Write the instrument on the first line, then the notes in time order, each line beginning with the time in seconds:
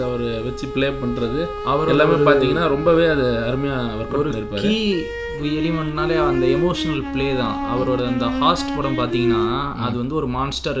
viola
0.00 G#4
4.91 A#4
5.42 D#4
5.96 F4
6.74 D#4
7.00 C#4
8.03 C4
8.56 C#4
8.81 D#4
9.09 F4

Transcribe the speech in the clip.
அவர் வச்சு ப்ளே பண்ணுறது அவரோட எல்லாமே பார்த்தீங்கன்னா ரொம்பவே அது அருமையாக ஒர்க் அவுட் கீ எலிமெண்ட்னாலே அந்த எமோஷனல் ப்ளே தான். அவரோட அந்த ஹாஸ்ட் படம் பார்த்தீங்கன்னா அது வந்து ஒரு மான்ஸ்டர்